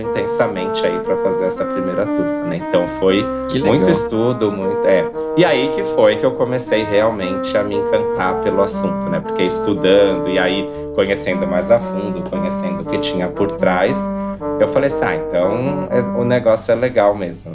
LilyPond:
\new Staff \with { instrumentName = "bassoon" } { \time 4/4 \tempo 4 = 117 ais4 a4 ais4 c'4 | d'4 dis'4 c'4 ais4 | gis4 ais4 dis2~ | dis4 dis'4 c'4 ais4 |
a4 g4 a4 d4~ | d2 g4 fis4 | g4 d4 e8 fis8 g4 | d4 dis4 e8 fis8 g4 | }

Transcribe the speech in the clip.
intensamente aí para fazer essa primeira turma, né? Então foi muito estudo, muito é. E aí que foi que eu comecei realmente a me encantar pelo assunto, né? Porque estudando e aí conhecendo mais a fundo, conhecendo o que tinha por trás, eu falei assim, ah, então é, o negócio é legal mesmo,